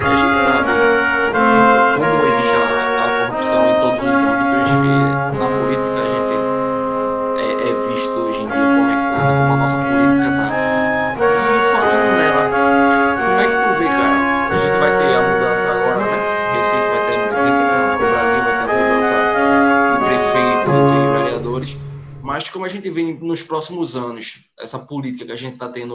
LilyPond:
<<
  \new Staff \with { instrumentName = "clarinet" } { \time 4/4 \tempo 4 = 90 f''4 fis''4 f''4 cis''4~ | cis''4 dis''4 f''2 | dis''1~ | dis''8. f''2~ f''8 fis''8 gis''16~ |
gis''8. fis''2 f''4 fis''16~ | fis''8. gis''4 fis''2~ fis''16 | dis''2 f''4 fis''4 | gis''8 fis''8 f''4 dis''4 cis''4 | }
  \new Staff \with { instrumentName = "trumpet" } { \time 4/4 gis'4 ais'4 c''4 ais'4~ | ais'4 gis'2.~ | gis'1~ | gis'1~ |
gis'8. cis''4 dis''4 cis''4~ cis''16~ | cis''1 | c''2 cis''2 | dis''4. cis''4 c''8 gis'4 | }
  \new Staff \with { instrumentName = "trombone" } { \time 4/4 cis'2 c'4 f'4 | fis'4 dis'4 cis'2 | c'1~ | c'8. cis'2. dis'16~ |
dis'8. ais'4 gis'2 fis'16~ | fis'4~ fis'16 f'8 ais'2~ ais'16 | gis'2. ais'4 | gis'2 fis'4 f'4 | }
  \new Staff \with { instrumentName = "double bass" } { \time 4/4 cis'8 c'8 ais4 a4 ais4~ | ais4 c'4 cis'4 cis4 | gis1~ | gis8. cis'4 cis4 cis'4 c'16~ |
c'8. ais4 c'4 cis'4 ais16~ | ais8. cis'4 fis2~ fis16 | gis2 cis'8 c'8 ais4 | c'4 cis'4 gis4 cis4 | }
>>